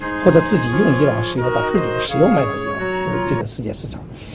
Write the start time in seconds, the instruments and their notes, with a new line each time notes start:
0.00 bassoon G#3, clarinet D#4, oboe G#4, flute C5
0.67 bassoon F3, clarinet F4, flute C#5
1.36 bassoon D#3, clarinet F#4, oboe A#4, flute D#5
1.74 oboe C5
2.07 bassoon C#3, clarinet G#4, oboe C#5, flute F5
2.42 flute C#5
2.75 bassoon F#3, clarinet F#4, flute A#5
3.09 clarinet F4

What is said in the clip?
或者自己用伊朗石油把自己的石油卖到伊朗呃这个世界市场，